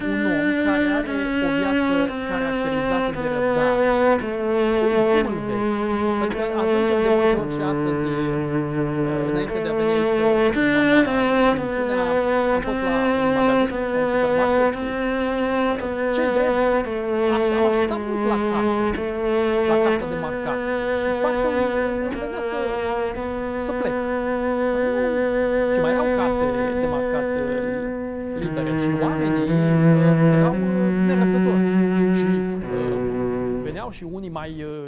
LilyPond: \new Staff \with { instrumentName = "cello" } { \time 4/4 \tempo 4 = 57 d'4 cis'4 c'4 b4 | a4 gis4 a4 d4~ | d4 a4 d'8 c'8 b4 | c'4 b4 c'4 b4 |
a4 gis4 a4 b4~ | b4 ais4 b2~ | b2. dis4 | e4 fis2 b,4 | }